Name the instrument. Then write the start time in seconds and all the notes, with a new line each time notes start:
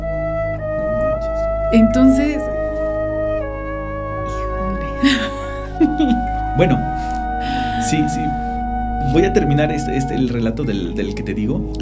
flute
0.00 E5
0.58 D#5
1.14 E5
2.30 D#5
3.41 C#5
5.68 F#5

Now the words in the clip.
No manches. Entonces. Híjole. bueno, sí, sí. Voy a terminar este, este el relato del, que te digo.